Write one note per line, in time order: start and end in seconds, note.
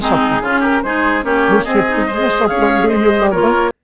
0.00 0.40 G#3
0.00 0.42 C4
0.00 0.42 D#4
0.00 0.62 G#4
0.41 0.83 C#3
0.41 0.84 C#4
0.41 0.60 F4
0.60 0.80 G4
0.60 0.82 A#4
0.82 1.24 G#3
0.82 1.22 D#4
0.82 1.25 G#4
0.82 1.24 C5
1.22 1.65 A#3
1.22 1.63 C#4
1.22 1.65 G4
1.22 1.64 C#5
1.64 1.85 C4
1.64 2.07 C4
1.64 2.06 G#4
1.64 2.47 D#5
1.88 2.09 D#4
2.06 2.50 G#3
2.06 3.32 G#4
2.06 2.48 C5
2.47 2.91 C#4
2.47 2.88 C#5
2.47 2.88 F5
2.88 3.33 G#3
2.88 3.30 C5
2.88 3.29 D#5
3.30 3.71 A#3
3.30 3.71 F4
3.30 3.71 A#4
3.30 3.71 C#5